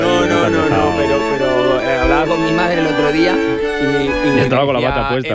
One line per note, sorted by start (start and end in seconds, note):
0.00 0.44 D4
0.00 0.45 D4
0.00 0.92 A4
0.00 0.22 F#5
0.24 0.47 G5
0.44 0.89 C#4
0.44 1.34 E4
0.44 1.77 A5
0.93 1.36 A3
0.93 1.38 C#5
1.36 1.79 D4
1.36 1.80 F#4
1.36 1.82 D5
1.77 2.24 E4
1.77 2.69 E4
1.77 2.25 B4
1.77 2.22 G5
2.25 2.68 A3
2.25 2.70 C#5
2.25 2.70 A5
2.68 3.13 B3
2.68 3.14 D4
2.68 3.15 D5
2.68 3.59 G5
3.13 3.58 C#4
3.13 3.59 E4
3.13 4.05 A4
3.60 4.49 D4
3.60 4.05 D4
3.60 4.06 F#5
4.05 4.49 B3
4.05 4.49 B4
4.05 4.49 G#5